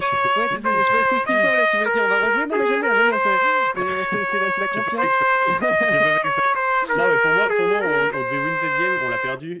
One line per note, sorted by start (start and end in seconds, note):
0.00 0.61 C#5
0.64 1.26 C5
1.26 1.85 D#5
1.85 2.47 A#4
2.52 2.82 G#4
2.82 3.11 A#4
3.11 3.74 C5
3.75 4.97 C#5
4.97 5.60 C5
5.61 6.23 D#5
6.23 6.55 C#5
6.55 6.86 C5
6.88 7.49 A#4
7.49 7.80 G#4
7.80 8.11 A#4
8.12 9.37 C5